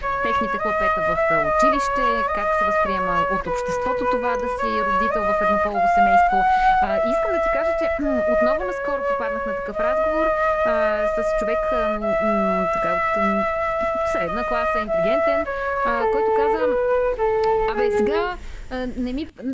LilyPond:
\new Staff \with { instrumentName = "flute" } { \time 4/4 \tempo 4 = 105 cis''4 dis''4 e''8 dis''8 cis''4 | dis''4 cis''4 b'2 | cis''4 dis''4 f''4 fis''4 | e''2 dis''4 cis''4~ |
cis''4 dis''2.~ | dis''4 e''2.~ | e''4 dis''4 e''4 cis''4 | a'4 b'4 a'4 gis'4 | }